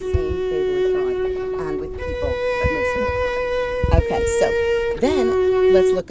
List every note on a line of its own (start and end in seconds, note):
0.00 1.98 F#4
1.98 3.98 B4
3.98 4.98 A#4
5.03 6.00 F#4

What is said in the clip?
same favor with God and with people, but mostly with God. Okay, so then let's look